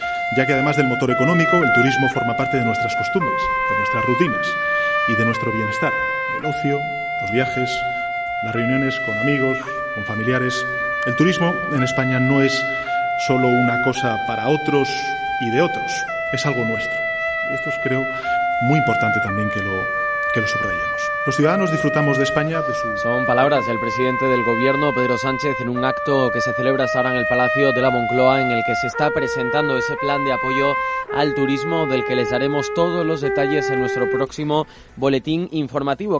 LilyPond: \new Staff \with { instrumentName = "trumpet" } { \time 4/4 \tempo 4 = 56 f''4 e''8 f''16 g''16 f''4 c''4 | d''4 c''4 f''2 | e''4 d''2 e''4 | f''4 g''2 e''4~ |
e''4 f''4 d''2 | dis''4 d''4 c''2 | d''4 dis''4 f''4 ais'4 | c''4 gis'2 g'4 | }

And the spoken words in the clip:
ya que además del motor económico, el turismo forma parte de nuestras costumbres, de nuestras rutinas y de nuestro bienestar. El ocio, los viajes, las reuniones con amigos, con familiares. El turismo en España no es solo una cosa para otros y de otros, es algo nuestro. Y esto es, creo, muy importante también que lo, que lo subrayemos. Los ciudadanos disfrutamos de España, de su... Son palabras del presidente del Gobierno, Pedro Sánchez, en un acto que se celebra hasta ahora en el Palacio de la Moncloa, en el que se está presentando ese plan de apoyo al turismo, del que les daremos todos los detalles en nuestro próximo boletín informativo.